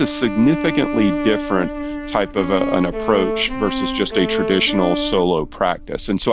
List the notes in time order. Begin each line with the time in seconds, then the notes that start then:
0.00 D4
2.34 C#4
2.92 A3
3.48 C4
4.11 A3
4.67 D4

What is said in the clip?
a significantly different type of a, an approach versus just a traditional solo practice. And so